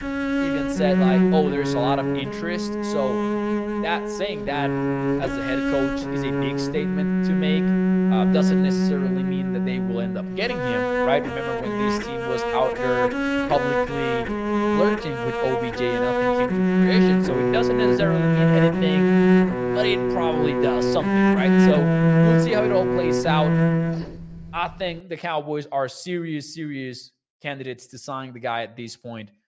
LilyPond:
\new Staff \with { instrumentName = "cello" } { \time 4/4 \tempo 4 = 80 cis'4 fis4 cis4 gis4~ | gis2 cis4 cis'4 | cis4 fis2.~ | fis2 b4 ais8 gis8 |
ais4 b8 cis'8 b8 ais8 gis4 | ais4 b4 fis4 b,4 | e4 fis4 b,2 | g8 fis8 e4 b,4 e4 | }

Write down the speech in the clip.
even said like, "Oh, there's a lot of interest." So that saying that as the head coach is a big statement to make uh, doesn't necessarily mean that they will end up getting him, right? Remember when this team was out there publicly flirting with OBJ and nothing came to fruition. So it doesn't necessarily mean anything, but it probably does something, right? So we'll see how it all plays out. I think the Cowboys are serious, serious candidates to sign the guy at this point.